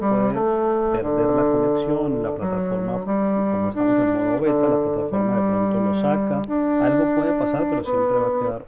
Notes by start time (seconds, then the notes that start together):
0.00 G3
0.33 A3
1.01 D3
2.41 F#3
3.05 G3
3.74 D4
4.43 D3
5.10 G3
6.47 D4
7.84 B3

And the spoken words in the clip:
puede perder la conexión, la plataforma, como estamos en modo beta, la plataforma de pronto lo saca. Algo puede pasar, pero siempre va a quedar